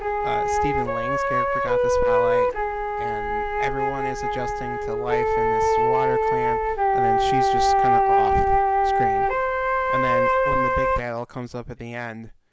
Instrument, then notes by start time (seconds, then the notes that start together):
flute
0.00 G#4
0.86 C#5
1.67 B4
2.54 G#4
5.07 A4
6.76 G4
9.29 C5